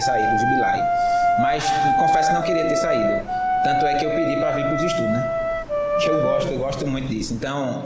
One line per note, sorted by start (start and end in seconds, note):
0.00 0.76 G5
0.76 1.57 F5
1.62 2.40 G5
2.40 3.21 E5
3.25 4.03 F#5
4.03 5.65 E5
5.68 6.49 D5